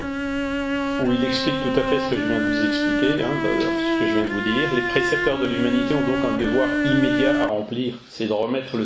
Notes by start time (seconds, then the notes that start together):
0.00 C#4
1.06 C4
2.14 D4
3.19 E4
4.27 F4
5.32 C#4
6.42 D4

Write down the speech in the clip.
où il explique tout à fait ce que je viens de vous expliquer, hein, ce que je viens de vous dire. Les précepteurs de l'humanité ont donc un devoir immédiat à remplir, c'est de remettre le